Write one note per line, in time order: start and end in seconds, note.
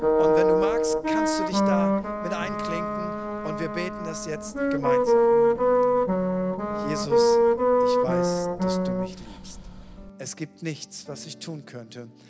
0.00 1.01 D#3
1.03 1.51 D#4
1.51 2.02 G3
2.02 4.53 G#3
4.53 4.78 C#4
4.82 5.05 B3
5.05 5.55 A#3
5.56 6.06 B3
6.06 6.56 F#3
6.56 7.07 G#3
7.09 7.56 A#3
7.56 8.06 B3
8.06 8.56 F3
8.58 9.08 F#3